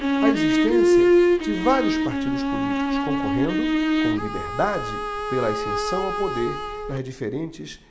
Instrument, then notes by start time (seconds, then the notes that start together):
viola
0.00 C#4
0.34 D#4
0.69 F4
1.40 D#4
2.09 C#4
3.48 D#4
4.17 G#4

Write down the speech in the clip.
à existência de vários partidos políticos concorrendo com liberdade pela ascensão ao poder nas diferentes